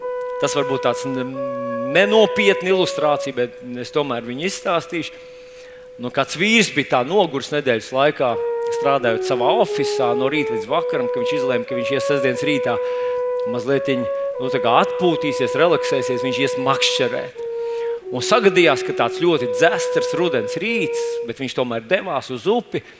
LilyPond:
\new Staff \with { instrumentName = "horn" } { \time 4/4 \tempo 4 = 90 b'2 cis''4 b'4 | cis''4 b'2.~ | b'1~ | b'8 ais'4 fis'4 gis'4 a'8 |
b'4. cis''4 b'4.~ | b'8 cis''4 b'2~ b'8~ | b'2 ais'4 fis'4~ | fis'4 b'2 ais'4 | }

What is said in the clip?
Tas varbūt tāds nenopietni ilustrācija, bet es tomēr viņu izstāstīšu. Nu, kāds vīrs bija tā noguris nedēļas laikā, strādājot savā oficiālā no rīta līdz vakaram, ka viņš izlēma, ka viņš ies sestdienas rītā mazliet nu, atpūtīsies, relaksēsies, viņš ies makšķerēt. Un sagadījās, ka tāds ļoti dzestrs rudens rīts, bet viņš tomēr devās uz upi,